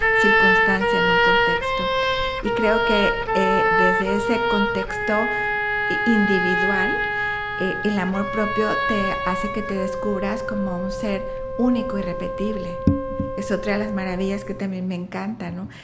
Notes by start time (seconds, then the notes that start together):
0.00 A4
0.79 A#4
1.60 C5
2.44 A#4
3.27 A4
4.04 A#4
4.88 G#4
8.13 C#5
9.74 C5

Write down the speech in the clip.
circunstancia, en un contexto. Y creo que eh, desde ese contexto individual, eh, el amor propio te hace que te descubras como un ser único y repetible. Es otra de las maravillas que también me encanta, ¿no?